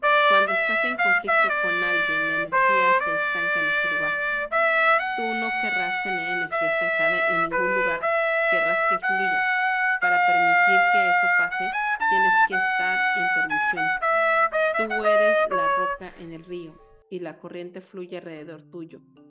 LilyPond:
\new Staff \with { instrumentName = "trumpet" } { \time 4/4 \tempo 4 = 120 d''4 e''4 f''8 e''8 d''4~ | d''4 c''4 d''2~ | d''4 e''4 fis''2~ | fis''4 e''2 b'4 |
e''2 fis''2 | f''2. fis''8 gis''8 | a''4 fis''2 gis''8 fis''8 | e''4 dis''8 e''16 fis''16 dis''4 cis''4 | }